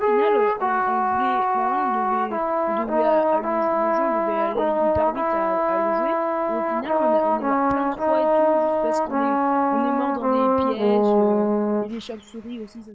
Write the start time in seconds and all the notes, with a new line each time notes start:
0.00 G#4
0.60 F#4
2.30 E4
2.87 D#4
3.43 E4
4.57 D#4
5.14 E4
6.84 D#4
7.40 C#4
7.97 D#4
9.09 C#4
10.20 C4
10.76 G#3